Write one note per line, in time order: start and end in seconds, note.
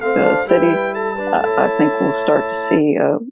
0.00 0.46 A3
0.00 0.22 C4
0.00 0.48 C5
0.00 0.47 F5
0.22 0.45 D4
0.46 1.39 G3
0.46 1.16 E4
0.46 0.93 B4
0.46 0.94 G5
0.93 1.14 A4
0.93 2.81 A5
1.14 1.41 D4
1.14 1.38 B4
1.39 2.80 A3
1.39 2.81 E4
1.39 2.81 C#5